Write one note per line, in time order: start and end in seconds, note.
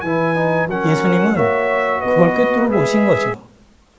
0.00 0.67 E3
0.00 0.35 E4
0.00 0.69 B4
0.00 0.67 G#5
0.35 0.68 D#4
0.67 1.33 F#3
0.67 1.36 C#4
0.67 1.34 A#4
0.67 1.35 F#5
1.34 2.01 A#3
1.34 2.69 F#4
1.34 1.98 C#5
1.34 2.01 E5
1.98 2.67 B3
1.98 3.31 B4
1.98 2.67 D#5
2.67 3.34 G#3
2.67 3.34 G#4
2.67 3.34 E5